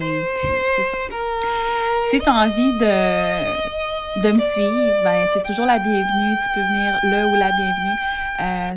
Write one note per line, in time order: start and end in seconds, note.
0.00 1.09 C5
1.10 2.19 A#4
2.19 4.37 D#5
4.38 5.43 D5
5.43 8.71 G5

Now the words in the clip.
est, puis c'est ça. Si tu as envie de de me suivre, ben tu es toujours la bienvenue. Tu peux venir le ou la bienvenue euh,